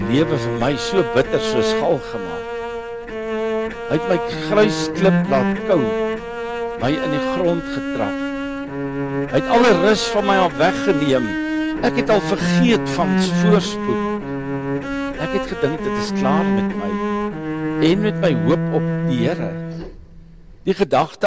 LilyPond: \new Staff \with { instrumentName = "cello" } { \time 4/4 \tempo 4 = 97 ais,4 ais4 a4 ais4~ | ais4 a4 ais4 dis4 | f8 g8 a4 ais4 c'4 | cis'2 cis4 c'4 |
ais8 c'8 cis'4 dis'4 cis8 dis8 | f8 cis8 fis8 f8 gis4 cis4 | cis'8 c'8 ais8 gis8 g4 gis4 | dis4 e2. | }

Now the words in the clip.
lewe vir my so bitter soos gal gemaak. Hy het my gruisklip laat kou, my in die grond getrap. Hy het alle rus van my af weggeneem. Ek het al vergeet van voorspoed. Ek het gedink dit is klaar met my en met my hoop op die Here. Die gedagte